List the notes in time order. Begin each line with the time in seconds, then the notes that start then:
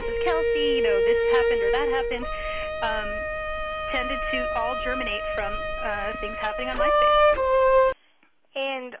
0.00 A#4
2.22 D#5
6.77 D5
7.36 C5